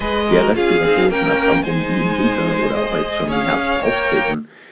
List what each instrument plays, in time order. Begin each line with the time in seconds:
0.00 cello G#3, viola G#4, violin B4 D#5
0.28 viola F#4, violin A#4
0.53 cello C#4, viola F4, violin G#4 F5
0.83 cello C4, viola D#4
1.09 cello A#3, viola C#4, violin A#4 G5
1.62 cello G#3, viola D#4, violin C5 G#5
2.73 viola G#4, violin D#5
3.27 cello C#4, violin C#5 F5
3.80 cello A#3, viola A#4, violin G5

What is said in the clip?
der respiratorischen Erkrankungen, die im Winter oder auch jetzt schon im Herbst auftreten